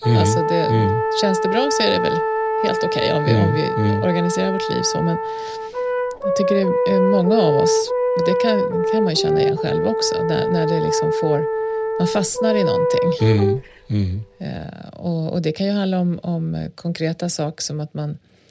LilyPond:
\new Staff \with { instrumentName = "horn" } { \time 4/4 \tempo 4 = 141 a'1~ | a'1~ | a'1~ | a'4. b'4 cis''4 b'8~ |
b'4 a'4. b'4.~ | b'8 a'4 g'4 a'4.~ | a'1~ | a'4 b'2 a'8 g'8 | }